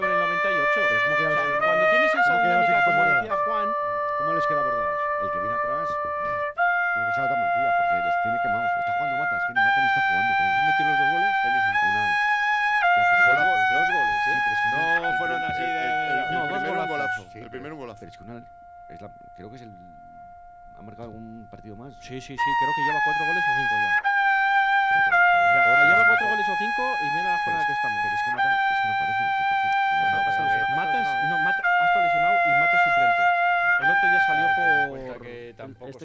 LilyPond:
\new Staff \with { instrumentName = "trumpet" } { \time 4/4 \tempo 4 = 55 d''4. dis''8 f''4 d''4~ | d''2 f''2~ | f''8. g''2 gis''4 f''16~ | f''16 fis''8 gis''4 fis''2 f''16~ |
f''1~ | f''8 ais''8 gis''4 g''4 f''4 | gis''2 g''2~ | g''4 f''2 g''4 | }